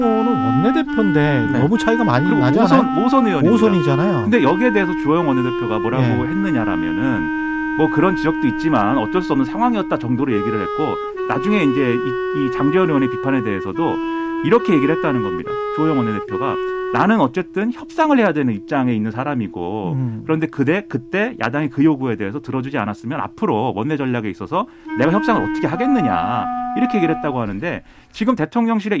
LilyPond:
\new Staff \with { instrumentName = "clarinet" } { \time 4/4 \tempo 4 = 70 c'4 d'4 dis'8 d'8 c'4 | f'4 dis'4 f'4 dis'4~ | dis'1 | gis'4 fis'2. |
e'4 fis'4 gis'4 fis'4 | e'1~ | e'1~ | e'4 dis'4 b2 | }